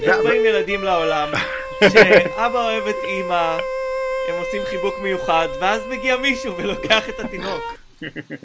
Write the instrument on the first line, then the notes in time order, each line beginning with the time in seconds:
violin
0.00 A4
0.68 D5
1.38 C5
7.44 A#4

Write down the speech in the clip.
איך באים ילדים לעולם, שאבא אוהב את אימא, הם עושים חיבוק מיוחד, ואז מגיע מישהו ולוקח את התינוק.